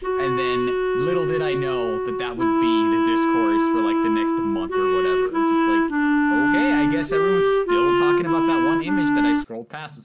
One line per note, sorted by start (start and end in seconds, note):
0.02 2.36 F#4
2.36 4.69 E4
4.69 5.28 F#4
5.30 5.89 E4
5.89 7.06 D4
7.08 7.66 G4
7.66 8.24 F4
8.24 8.82 E4
8.83 9.42 D4